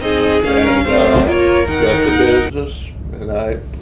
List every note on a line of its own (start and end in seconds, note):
0.00 0.42 C4
0.00 0.42 D#4
0.00 0.62 G#4
0.00 0.42 D#5
0.42 0.85 C#4
0.42 1.26 F5
0.62 0.83 A#4
0.83 1.26 A3
0.83 1.26 C4
0.83 1.25 C5
1.26 1.67 A#3
1.26 1.65 F4
1.26 2.50 A#4
1.26 1.67 C#5
1.65 2.09 D#3
1.65 2.49 D#4
1.65 2.50 F#5
2.09 2.50 D#4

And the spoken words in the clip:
and uh, got the business and I